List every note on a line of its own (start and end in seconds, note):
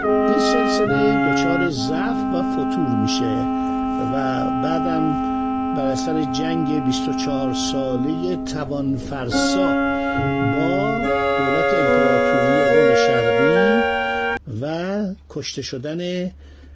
0.00 0.85 G#3
0.00 0.87 C4
0.00 10.99 G#4
0.00 0.87 D#5
0.86 1.70 C#3
0.86 1.71 C#4
0.86 1.71 F5
1.70 9.31 G#3
1.70 9.29 C4
1.70 9.31 D#5
9.29 10.98 C#4
9.29 10.16 C#4
9.29 13.53 F5
10.17 11.01 C#3
11.01 11.83 C#4
11.01 12.69 G#4
11.01 14.37 C#5
11.83 12.67 B3
12.67 14.36 A#3
12.67 14.37 A#4
13.54 14.37 G5